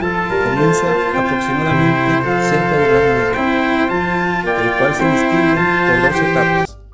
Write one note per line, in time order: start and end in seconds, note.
0.00 0.28 F3
0.00 1.66 F4
0.00 0.30 A4
0.00 1.12 A5
0.30 0.56 G3
0.30 0.56 A#4
0.56 0.84 A3
0.56 4.45 C5
0.85 1.12 A#3
1.12 1.68 C4
1.12 2.24 G5
1.66 2.24 C3
1.66 2.21 E4
2.21 2.79 F3
2.21 3.32 A4
2.21 3.34 F5
2.80 3.36 A3
3.34 3.89 C4
3.34 3.88 E4
3.34 3.89 G5
3.88 4.43 F3
3.88 4.99 F4
3.88 4.44 A5
4.43 4.99 A#3
4.43 5.00 D5
4.43 5.56 G5
4.99 5.55 C4
4.99 5.56 E4
4.99 6.65 C5
5.56 6.12 F3
5.56 6.11 F4
5.56 6.11 A5
6.11 6.65 E3
6.11 6.65 G4
6.11 6.65 G5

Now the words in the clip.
comienza aproximadamente cerca del año de vida, el cual se distingue por dos etapas,